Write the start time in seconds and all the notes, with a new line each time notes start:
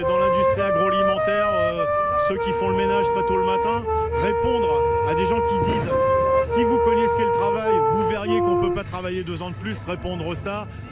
0.00 C5
0.56 D5
1.15 D#5
1.75 D5
2.34 A#4
3.82 A4
4.09 A#4
5.87 C5
6.46 A#4
7.60 A4
8.22 F4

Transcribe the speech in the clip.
l'industrie agroalimentaire, euh, ceux qui font le ménage très tôt le matin, répondre à des gens qui disent si vous connaissiez le travail, vous verriez qu'on ne peut pas travailler deux ans de plus, répondre ça,